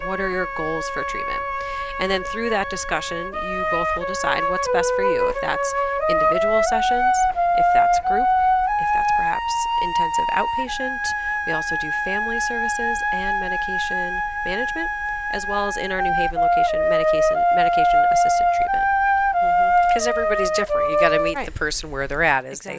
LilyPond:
\new Staff \with { instrumentName = "flute" } { \time 4/4 \tempo 4 = 90 cis''1~ | cis''4 dis''4 cis''4 b'4 | cis''4 dis''8 e''8 fis''4 f''4 | fis''4 gis''4 ais''2 |
gis''1~ | gis''1 | g''8 f''8 dis''4 f''2 | g''4 f''4 dis''4 d''4 | }